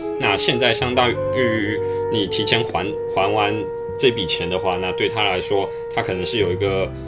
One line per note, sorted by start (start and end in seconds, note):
0.00 0.91 G#4
0.92 1.14 A#4
1.14 1.59 C5
1.62 2.26 A#4
2.26 2.72 A4
2.74 6.86 A#4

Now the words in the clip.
那现在相当于你提前还还完这笔钱的话，那对他来说，他可能是有一个